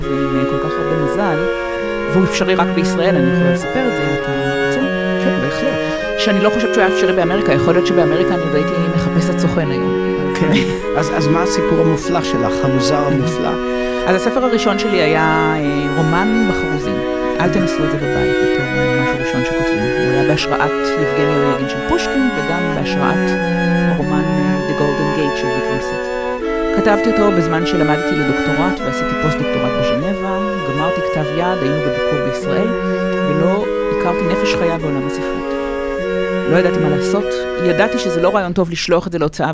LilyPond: <<
  \new Staff \with { instrumentName = "violin" } { \time 4/4 \tempo 4 = 50 cis''2. f''8 fis''8 | dis''2 cis''2 | ais'4 b'4 cis''4 dis''4 | f''4 fis''4 dis''4 fis''4 |
gis''4 e''4 fis''4 gis''4 | a''2 e''4 fis''4 | e''8 d''8 cis''4 d''4 cis''4 | b'4 cis''2 dis''4 | }
  \new Staff \with { instrumentName = "clarinet" } { \time 4/4 gis'4 ais'4. c''8 cis''4~ | cis''4 c''4 gis'2 | fis'4 gis'4 fis'2 | gis'4 fis'2 b'4~ |
b'4 cis''2 b'4 | cis''2 a'2 | b'4 cis''4. b'8 ais'4 | gis'4 fis'8 gis'8 ais'4 b'4 | }
  \new Staff \with { instrumentName = "viola" } { \time 4/4 f'2 fis'4 gis'4 | ais'4 gis'8 fis'8 f'4 cis'4~ | cis'4 dis'4 cis'4 b4~ | b4 cis'4 dis'8 e'8 fis'8 dis'8 |
e'8 fis'8 gis'4 cis'2 | fis'2 e'4 d'8 cis'8 | b4 fis'2. | dis'4 cis'4 fis'2 | }
  \new Staff \with { instrumentName = "cello" } { \time 4/4 cis'8 b8 ais8 gis8 fis8 f8 dis8 cis8 | fis8 dis8 gis4 cis4 f4 | fis4 gis4 ais4 b4 | gis4 ais4 b8 cis'8 dis'8 b8 |
e'8 dis'8 cis'8 b8 a8 gis8 fis8 f8 | fis8 gis8 a8 b8 cis'4 d'4 | gis4 ais4 b4 fis4 | gis4 ais4 fis4 b4 | }
>>